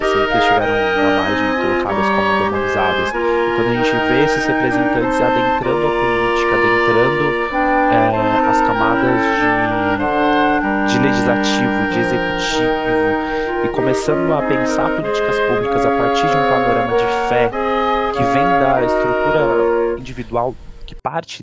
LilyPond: <<
  \new Staff \with { instrumentName = "flute" } { \time 4/4 \tempo 4 = 96 dis''8 f''8 g''4 gis''4 ais''4 | gis''2 g''2 | a''4 ais''2. | g''4 a''4 g''2 |
fis''4 g''2.~ | g''2 dis''2~ | dis''4 f''2 fis''4 | gis''4 f''4 dis''4 cis''4 | }
  \new Staff \with { instrumentName = "oboe" } { \time 4/4 ais'4 dis''2 cis''4 | c''4 ais'2. | c''4 d''2.~ | d''4 c''8 ais'4 a'4 ais'8 |
c''4 ais'2.~ | ais'2. gis'8 ais'8 | c''4 cis''2. | dis''4 cis''4 ais'2 | }
  \new Staff \with { instrumentName = "clarinet" } { \time 4/4 g'8 gis'8 ais'4 dis'8 f'8 g'4~ | g'4 f'4 dis'2~ | dis'4 f'2. | d'4 dis'4 e'4 d'4~ |
d'1 | dis'4. f'8 g'8 f'8 dis'4 | gis'2. ais'4 | gis'2 fis'4 f'4 | }
  \new Staff \with { instrumentName = "bassoon" } { \time 4/4 dis'4. d'8 c'4 g4 | gis4 ais4 dis4 dis'8 d'8 | c'4 ais2. | b4 c'4 cis'4 d'4 |
d4 g2 f4 | dis2 dis'8 cis'8 c'4 | gis4 cis'4 c'4 ais4 | c'4 cis'4 dis'4 ais4 | }
>>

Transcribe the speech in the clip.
sempre estiveram na margem e colocadas como demonizadas. E quando a gente vê esses representantes adentrando a política, adentrando é, as camadas de de legislativo, de executivo, e começando a pensar políticas públicas a partir de um panorama de fé que vem da estrutura individual que parte